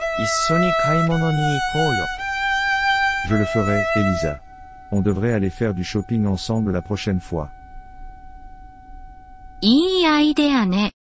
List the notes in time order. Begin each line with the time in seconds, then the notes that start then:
0.00 E5
1.11 F#5
2.18 G5
3.30 E5
4.37 F#5